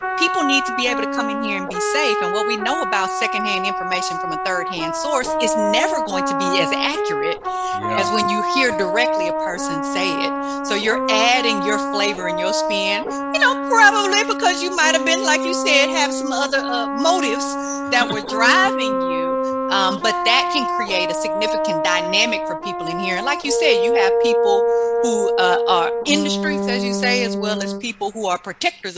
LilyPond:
\new Staff \with { instrumentName = "trombone" } { \time 4/4 \tempo 4 = 69 fis'4 cis'4 gis'4 fis'4~ | fis'4. e'8 dis'4 cis'4 | gis'8 fis'8 f'4 dis'4 cis'4~ | cis'8 c'8 cis'4 dis'4 cis'4~ |
cis'4 c'2 cis'4~ | cis'4 c'2 f'4 | dis'2 f'4 ais4~ | ais2 g2 | }